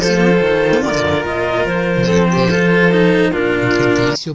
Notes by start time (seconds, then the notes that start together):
0.00 F3 F4 A4 C5
0.40 D#3
0.82 D3 A#4 D5
1.25 A#2 D#5
1.64 F3 C5
2.05 C4 A4
2.31 G4
2.50 F4 A4
2.91 D#4
3.31 A#2 D4 F4 A#4